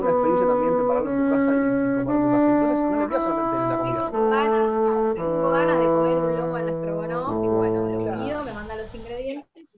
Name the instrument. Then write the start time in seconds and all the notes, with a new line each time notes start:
bassoon
0.00 B3
1.03 C#4
2.05 D4
3.09 E4
4.11 A3
5.16 E3
7.25 A2